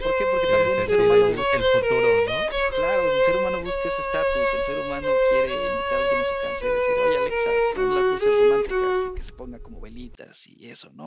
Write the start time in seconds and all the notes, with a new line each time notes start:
0.00 C5
0.87 G#4
1.36 C#5
1.59 C5
1.81 A#4
2.27 D#5
2.51 C#5
2.71 C5
3.65 C#5
5.02 C5
5.47 C#5
6.61 B4
7.29 A#4
7.76 F#4
8.19 G#4
8.69 F#4